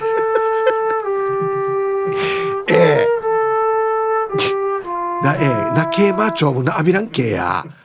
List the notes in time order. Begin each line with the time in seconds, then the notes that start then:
0.00 A4
1.03 G4
2.69 A4
2.94 A#4
3.20 A4
4.29 G4
4.83 F4
5.35 E4